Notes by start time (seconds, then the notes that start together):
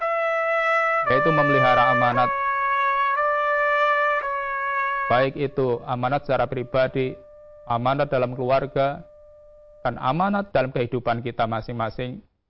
0.00 E5
1.05 D5
2.13 C#5
3.15 D5
4.21 C#5
5.26 D5